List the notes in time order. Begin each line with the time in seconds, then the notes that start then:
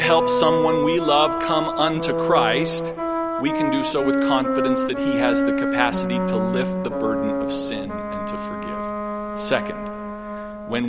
0.00 B3
0.97 E4
1.94 E3
2.96 E4
3.44 D#4
3.96 C#4
4.41 C4
4.91 C#4
5.91 F#3
6.88 C#3
7.87 G#3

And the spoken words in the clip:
help someone we love come unto Christ, we can do so with confidence that he has the capacity to lift the burden of sin and to forgive. Second, when